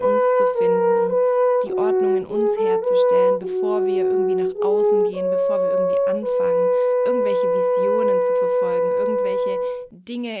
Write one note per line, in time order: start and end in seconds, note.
0.00 0.55 B4
0.55 1.09 A#4
1.09 1.66 B4
1.67 2.24 F#4
2.29 2.56 G#4
2.56 2.82 A4
2.82 3.39 B4
3.41 4.54 F#4
4.54 5.11 G#4
5.13 6.22 C#5
6.22 9.90 B4